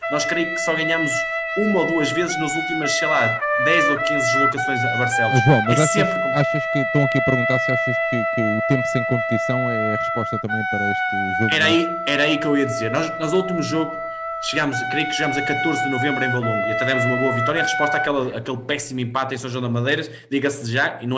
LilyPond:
\new Staff \with { instrumentName = "trumpet" } { \time 4/4 \tempo 4 = 106 e''1 | fis''4 e''4 d''4 e''4 | fis''4 g''4 e''2~ | e''1~ |
e''2~ e''8 fis''4.~ | fis''8 e''2.~ e''8~ | e''2 fis''2~ | fis''4 e''2 fis''4 | }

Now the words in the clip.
Nós creio que só ganhamos uma ou duas vezes nas últimas, sei lá, 10 ou 15 deslocações a Barcelos. João, mas é achas, sempre... achas, que estão aqui a perguntar se achas que, que, o tempo sem competição é a resposta também para este jogo? Era aí, era aí que eu ia dizer. Nós, nós último jogo, chegámos, creio que chegámos a 14 de novembro em Valongo e até demos uma boa vitória. A resposta àquela, àquele péssimo empate em São João da Madeira, diga-se já, e não